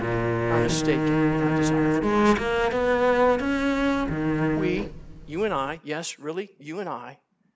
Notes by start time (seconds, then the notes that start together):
0.00 A#2
0.68 D#3
2.02 G#3
2.37 A#3
2.71 B3
3.39 C#4
4.09 D#3